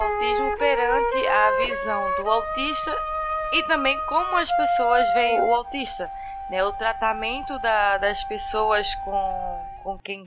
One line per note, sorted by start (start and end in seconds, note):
0.00 0.56 G#4
0.58 1.11 A#4
1.11 1.67 C5
1.68 2.23 C#5
2.24 4.46 D#5
4.47 5.57 F5
5.57 10.00 G5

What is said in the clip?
autismo perante a visão do autista e também como as pessoas veem o autista, né? O tratamento da, das pessoas com, com quem